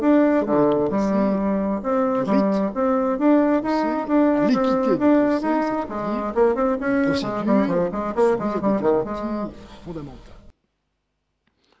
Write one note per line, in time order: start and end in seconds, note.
0.00 0.45 D4
0.45 0.90 D3
0.90 1.80 G3
1.83 2.26 C4
2.26 2.71 G3
2.74 3.18 C4
3.18 3.62 D4
3.62 4.07 D#4
4.07 4.52 D4
4.52 4.97 C4
4.98 5.41 D4
5.41 5.86 D#4
5.89 6.34 G#3
6.34 6.55 A#3
6.55 6.77 C4
6.80 7.21 C#4
7.21 7.44 G#3
7.46 7.67 G3
7.67 7.89 F3
7.91 8.14 G#3
8.14 8.37 A#3
8.38 8.60 G#3
8.60 8.81 G3
8.81 9.04 D#3
9.04 9.49 G#3